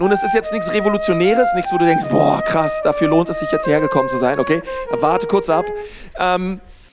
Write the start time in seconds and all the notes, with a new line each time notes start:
0.00 G5
0.41 D#5
1.23 F5
1.63 G5
2.02 D#5
2.82 D5
3.24 D#5
3.63 C5
4.22 C#5
4.65 C5
4.86 A#4
5.48 G#4